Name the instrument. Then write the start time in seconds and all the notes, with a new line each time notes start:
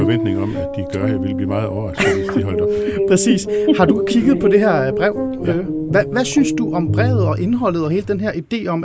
tuba
0.00 E4
0.53 C#4
1.00 C4
1.48 C#4
2.00 G3
2.50 G#3
2.94 G3
3.45 G#3
3.94 G3
4.21 F3
4.40 G3
4.88 G#3
5.15 C4
5.40 F3
5.64 D#3
5.90 C#3
6.36 D#3
6.86 G#2